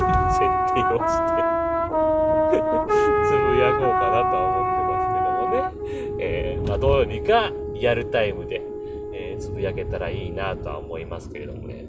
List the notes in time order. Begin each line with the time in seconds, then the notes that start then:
0.00 F#4
0.99 E4
1.90 D#4
2.88 G#4
3.81 F#4
5.71 G#4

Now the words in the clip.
設定をしてつぶやこうかなとは思ってますけどもね。えー、まあ、どうにかリアルタイムで、えー、つぶやけたらいいなとは思いますけれどもね。